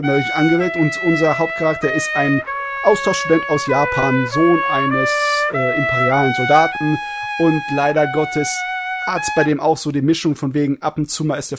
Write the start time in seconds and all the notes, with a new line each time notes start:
0.03 F#5
0.60 E5
1.81 D#5
2.46 C#5
3.68 B4
4.31 C#5
4.90 D5
5.53 E5
6.12 F#5
6.72 G#5
7.95 F#5
9.16 G#5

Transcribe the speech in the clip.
angewählt und unser Hauptcharakter ist ein Austauschstudent aus Japan, Sohn eines äh, imperialen Soldaten und leider Gottes Arzt bei dem auch so die Mischung von wegen ab und zu mal ist er